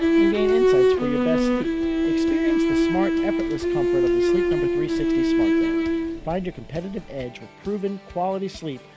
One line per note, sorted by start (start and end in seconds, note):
0.00 0.33 E4
0.35 0.98 F#4
0.98 1.63 B3
1.64 3.59 E4
3.61 4.88 F4
4.88 6.18 E4